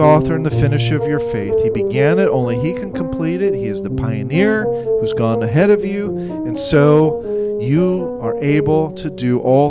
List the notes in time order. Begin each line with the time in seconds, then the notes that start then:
0.00 C3
0.51 A#2
0.98 A#3
1.47 A3
1.72 G3
1.93 A3
2.40 B3
2.92 C4
3.41 G3
3.88 C3
4.32 C4
4.61 A#3
4.84 A3
5.31 A#3
5.59 G#3
5.80 F#3
6.05 F3
6.29 D#4
6.53 C#4
6.75 B3
7.02 A#3
7.22 G#3
7.75 C#4
7.97 B3
8.21 A#3
8.47 G#3
8.69 F#3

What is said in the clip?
author and the finisher of your faith. He began it, only He can complete it. He is the pioneer who's gone ahead of you. And so you are able to do all